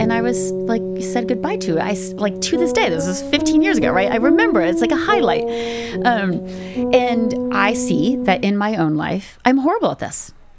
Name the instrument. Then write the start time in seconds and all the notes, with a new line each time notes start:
tuba
0.00 F#3
2.53 B3
2.94 C#4
3.37 D#4
3.80 B3
4.21 E4
5.07 A#3
5.92 F#3
6.75 B3